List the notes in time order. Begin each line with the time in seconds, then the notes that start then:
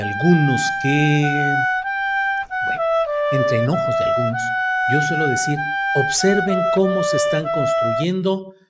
0.00 G5
1.21 F#5
1.83 G5
2.49 F#5
2.77 E5
3.06 D5
3.71 E5
4.32 F#5
5.55 G5
6.17 F#5
6.48 E5
6.80 D5
7.43 E5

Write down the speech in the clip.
algunos que, bueno, entre enojos de algunos, yo suelo decir, observen cómo se están construyendo